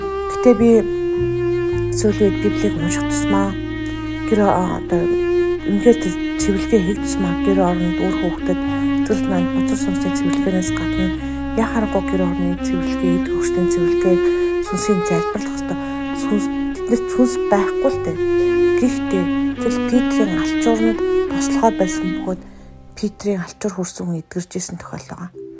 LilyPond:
\new Staff \with { instrumentName = "viola" } { \time 4/4 \tempo 4 = 86 g'4 f'2 dis'4 | d'4 dis'2 f'4 | dis'2 cis'4 dis'4 | cis'4 c'4 cis'4 dis'4 |
cis'2 c'4 f'4~ | f'4 gis'4 cis'2 | fis'2 f'4 cis'4 | b8 cis'8 dis'8. e'16 fis'8 cis'8 dis'4 | }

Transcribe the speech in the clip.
Гэтэ би сүүлийн үед Библийг унших тусмаа гэр одоо үнэхээр тэр цэвэрлэгээ хийх тусмаа гэр оронд үр хөөхдөд сэтгэл нанд боцор сонсны цэвэрлэгээнээс гадна яхаарахгүй гэр орны цэвэрлэгээ, эд хөгжлийн цэвэрлэгээг сүнсийн залбирлах хэвээр сүнс тэднэрт сүнс байхгүй л дээ. Гэхдээ чөл Петрийн алчууранд тослогоо байсан бөгөөд Петрийн алчуур хөрсөн хүн эдгэржсэн тохиол байгаа.